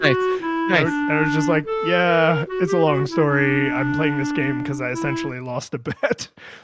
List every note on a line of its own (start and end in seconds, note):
0.00 0.39 F#4
0.39 0.80 E4
0.81 1.63 D4
1.64 2.05 A4
2.05 2.46 A#4
2.46 2.66 F#4
2.66 2.85 G4
2.85 3.05 F#4
3.08 3.25 E4
3.25 4.89 D4
4.91 5.32 E4